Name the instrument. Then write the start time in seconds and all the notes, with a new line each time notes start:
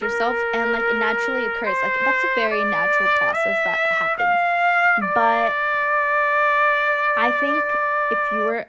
trumpet
0.01 A#4
1.65 C5
2.50 D5
3.33 E5
4.17 F5
5.01 D5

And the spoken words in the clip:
yourself and like it naturally occurs. Like that's a very natural process that happens. But i think if you were